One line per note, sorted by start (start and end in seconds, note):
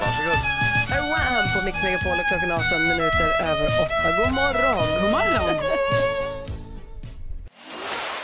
0.00 0.43 A5
0.43 0.86 G#5
0.86 1.72 F#5
1.73 2.58 G#5
2.58 2.99 F#5
2.99 3.42 E5
3.45 3.88 D#5
3.88 4.32 E5
4.32 4.53 F#5
4.53 4.75 E5
4.76 5.17 D#5
5.17 5.39 E5
5.39 5.60 D#5
5.60 6.46 C#5